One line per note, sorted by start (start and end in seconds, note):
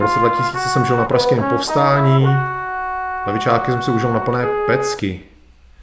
0.00 0.54 F4
0.54 1.09 F#4
1.10 1.38 B3
1.39 1.66 C#4
1.68 1.93 D#4
1.93 2.21 E4
2.24 4.42 F#4
4.42 4.97 G#4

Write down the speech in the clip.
roce 2000 jsem žil na pražském povstání, levičáky jsem si užil na plné pecky.